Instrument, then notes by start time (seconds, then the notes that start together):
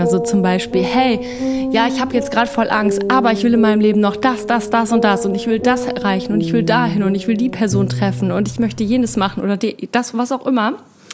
tuba
0.00 A#3
0.71 B3
1.38 C4
2.12 C#4
2.80 G3
3.52 G#3
4.88 A#3
5.61 B3
6.29 E3
6.98 F#3
7.70 B2